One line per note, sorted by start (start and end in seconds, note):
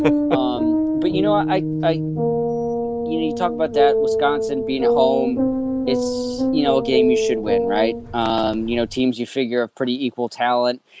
0.00 0.53 D4
0.56 1.09 D#4
1.10 2.16 D#3
2.16 3.72 A#3
3.72 4.78 A3
4.79 5.32 A#3
5.36 5.85 C4
5.85 6.38 B3
6.38 6.63 C4
6.63 6.90 A#3
6.90 7.43 A3
7.47 8.00 A#3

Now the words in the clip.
um, but you know, I, I, you know, you talk about that Wisconsin being at home. It's you know a game you should win, right? Um, you know, teams you figure of pretty equal talent.